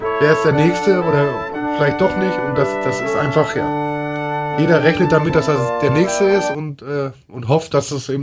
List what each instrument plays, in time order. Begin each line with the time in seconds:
0.00 tuba A3, trombone E4, horn A4, trumpet C#5
0.50 trombone D4, tuba D4, trumpet F#5
1.00 tuba C#4, trombone E4, trumpet A5
1.52 tuba D4, trombone D4, trumpet F#5
2.01 tuba B3, horn B4
2.54 tuba G3, trumpet E5
3.01 tuba A3, trombone C#4, horn A4
3.52 tuba D3, trombone D4, trumpet F#5
4.52 tuba D4
4.80 trumpet G5
5.04 trumpet A5
5.28 tuba C4, trombone E4
5.52 tuba A#3, trombone F4, horn D5
6.02 trombone E4, trumpet G5
6.32 trombone D4